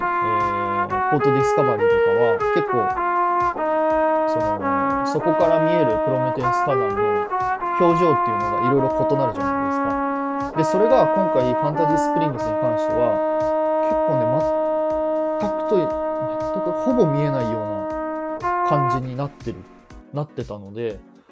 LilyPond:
\new Staff \with { instrumentName = "trombone" } { \time 4/4 \tempo 4 = 101 f'4. fis'8 gis'4 ais'4 | gis'8 fis'8 f'4 dis'4.~ dis'16 cis'16~ | cis'8. dis'2 f'8 g'8 gis'16~ | gis'16 fis'8 f'2 dis'4 cis'16~ |
cis'4.~ cis'16 dis'2 d'16~ | d'8. dis'2.~ dis'16~ | dis'1~ | dis'2. f'4 | }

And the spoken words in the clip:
えー、ポートディスカバリーとかは結構、その、そこから見えるプロメテウス火山の表情っていうのがいろいろ異なるじゃないですか。で、それが今回ファンタジースプリングスに関しては、結構ね、全くと、全くほぼ見えないような感じになってる、なってたので、